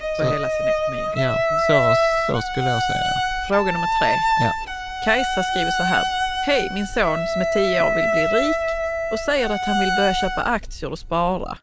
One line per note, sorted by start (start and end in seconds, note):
0.00 1.16 D#5
1.16 2.33 E5
2.34 3.51 F#5
3.52 4.66 A5
4.66 7.02 F#5
7.03 9.35 E5
9.35 10.53 F#5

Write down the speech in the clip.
för Så, hela sin ekonomi. ja, Mm. så, så skulle jag säga. Fråga nummer tre. Ja. Kajsa skriver så här. Hej, min son som är tio år vill bli rik och säger att han vill börja köpa aktier och spara.